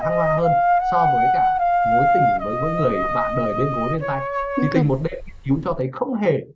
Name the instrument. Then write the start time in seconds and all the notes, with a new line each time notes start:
flute
0.00 D#5
0.42 F5
0.79 F#5
1.59 F5
2.38 D#5
3.99 C#5